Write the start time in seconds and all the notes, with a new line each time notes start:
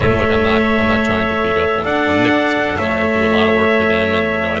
0.00 A3 A4 C#5 E5
1.84 D4 D5 F#5
2.77 A3 C#5 E5